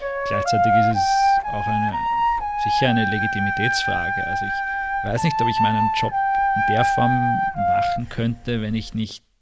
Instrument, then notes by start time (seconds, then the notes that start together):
flute
0.00 C#5
0.45 F5
0.94 G5
1.43 G#5
1.91 A#5
2.39 G#5
2.85 G5
5.16 A5
6.10 G5
7.54 F5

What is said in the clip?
Gleichzeitig ist es auch eine, sicher eine Legitimitätsfrage. Also ich weiß nicht, ob ich meinen Job in der Form machen könnte, wenn ich nicht